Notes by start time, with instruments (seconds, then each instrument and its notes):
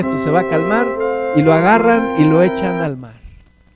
0.00 tuba C4, trombone C4, horn G4, trumpet E5
0.48 tuba A#3
0.94 tuba A3, horn C5, trumpet F5
1.44 tuba G3, trombone F4, horn A#4
1.71 tuba F3, horn A4
1.91 tuba C4, horn A#4, trumpet G5
2.43 trombone E4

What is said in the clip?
esto se va a calmar, y lo agarran y lo echan al mar.